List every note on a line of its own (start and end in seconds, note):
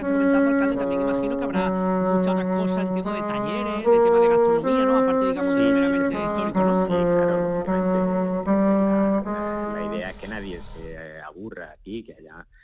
0.00 0.74 C#4
0.74 1.51 C#3
1.52 3.03 F#3
3.03 3.80 G#3
3.84 4.60 A#3
4.62 5.35 C4
5.35 6.12 C#4
6.12 6.50 G#3
6.53 6.88 F#3
6.88 7.65 F3
7.66 8.43 F#3
8.45 9.22 G3
9.24 10.01 G#3